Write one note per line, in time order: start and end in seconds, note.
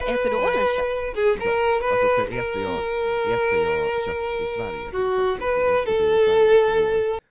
0.00 1.13 B4
1.14 1.37 G#4
1.39 1.81 A#4
1.81 2.27 B4
2.31 4.92 A#4
4.92 5.38 F#4
5.40 5.85 B4
5.85 7.19 A4